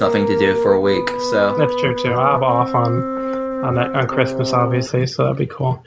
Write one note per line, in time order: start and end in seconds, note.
0.00 0.80 A#3
0.80 2.42 B3
2.44 4.06 C4
4.07 4.87 C3